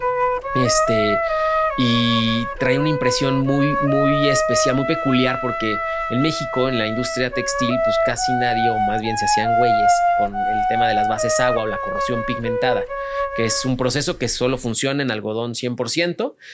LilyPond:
\new Staff \with { instrumentName = "flute" } { \time 4/4 \tempo 4 = 140 b'4 cis''8 dis''8 e''4 dis''4 | cis''2 b'2 | cis''4 dis''2 e''4~ | e''1~ |
e''4 cis''4 e''4 fis''4~ | fis''4 gis''4 f''2 | fis''2 dis''4 cis''4~ | cis''4 b'4 cis''2 | }